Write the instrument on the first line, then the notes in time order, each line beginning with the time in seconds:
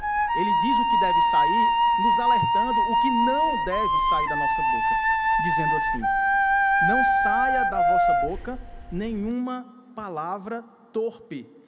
flute
0.00 G#5
0.27 A#5
3.70 C6
4.27 A5
6.01 G5
7.73 F5